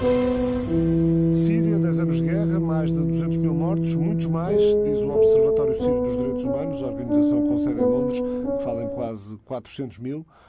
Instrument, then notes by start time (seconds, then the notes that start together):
tuba
0.00 B3
0.66 E3
4.46 G#3
5.12 A3
5.79 B3
6.43 C#4
7.08 D4
7.77 B3
8.43 C#4